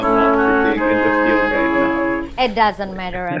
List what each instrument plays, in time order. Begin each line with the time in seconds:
0.00 bassoon A3, clarinet C#4, oboe E4, flute C#5
0.37 oboe F#4
0.75 bassoon G#3, clarinet D#4, oboe G#4, flute C5
1.49 bassoon C#3, clarinet E4, flute C#5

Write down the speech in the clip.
I'm not working in the field right now. It doesn't matter, I